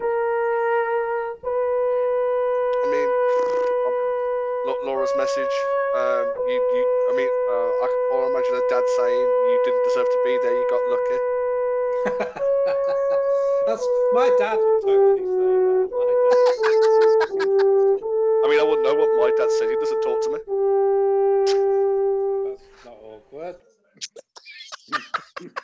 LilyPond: \new Staff \with { instrumentName = "horn" } { \time 4/4 \tempo 4 = 85 ais'2 b'2~ | b'2. cis''4~ | cis''4 b'2.~ | b'1~ |
b'4. cis''2 b'8~ | b'8 a'8 g'8 fis'4 b'4 a'8~ | a'8 g'4 a'2~ a'8~ | a'4 g'2. | }